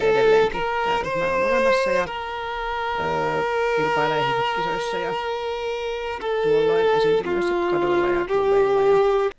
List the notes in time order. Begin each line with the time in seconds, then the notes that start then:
0.00 A4
0.52 A#4
1.03 C5
2.06 A#4
6.20 A4
7.25 F4
8.28 G4